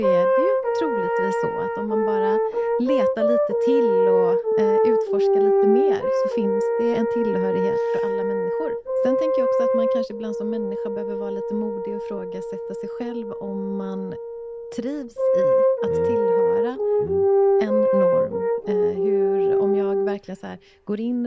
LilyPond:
\new Staff \with { instrumentName = "horn" } { \time 4/4 \tempo 4 = 95 c''4 ais'2 a'4 | ais'8 c''8 d''8 ais'4. a'4 | g'4. c''8 ais'2~ | ais'2 c''2 |
ais'1~ | ais'1 | c''4 ais'4. gis'8 g'4 | c''4 ais'8 gis'8 g'2 | }